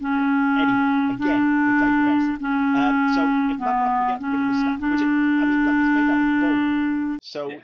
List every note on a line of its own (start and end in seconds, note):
0.00 1.17 C#4
1.17 2.37 D4
2.39 3.58 C#4
3.58 4.18 B3
4.18 4.78 C#4
4.79 7.19 D4